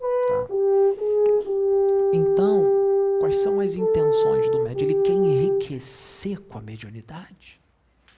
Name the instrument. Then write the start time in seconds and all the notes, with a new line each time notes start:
horn
0.00 B4
0.49 G4
0.97 G#4
1.45 G4
3.77 A4
4.74 G4